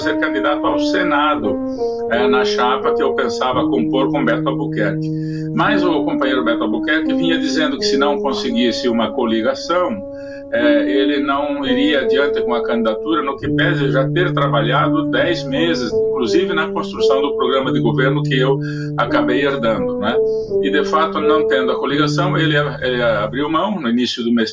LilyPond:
\new Staff \with { instrumentName = "tuba" } { \time 4/4 \tempo 4 = 85 dis'4 d'4 c'8 ais8 gis4 | ais4 dis2. | d'4 dis'4 c'4 gis4 | cis'2. d'4 |
cis'8 b8 a2 d4~ | d4 d'8 cis'8 b8 a8 g4 | a4 d2 d'8 cis'8 | b8 a8 g4 a4 d4 | }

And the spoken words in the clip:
ser candidato ao Senado, é, na chapa que eu pensava compor com Beto Albuquerque. Mas o companheiro Beto Albuquerque vinha dizendo que se não conseguisse uma coligação, é, ele não iria adiante com a candidatura, no que pese já ter trabalhado dez meses, inclusive na construção do programa de governo que eu acabei herdando, né? E, de fato, não tendo a coligação, ele, ele abriu mão no início do mês